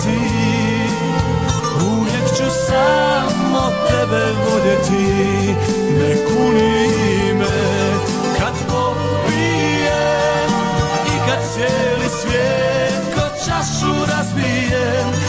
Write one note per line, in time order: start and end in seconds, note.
0.00 2.18 A#4
2.18 3.24 C5
3.24 4.33 D5
4.35 4.89 C5
4.89 5.44 G4
5.44 8.70 A4
8.70 13.07 A#4